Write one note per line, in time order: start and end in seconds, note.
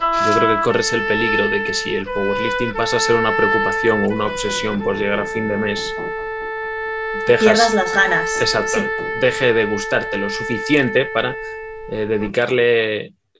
0.00 0.68 E4
0.68 2.04 A4
2.05 2.74 B4
2.74 4.09 A4
4.09 4.77 B4
4.79 12.29 A4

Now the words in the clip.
yo creo que corres el peligro de que si el powerlifting pasa a ser una preocupación o una obsesión por llegar a fin de mes, pierdas las ganas. Exacto, deje de gustarte lo suficiente para eh, dedicarle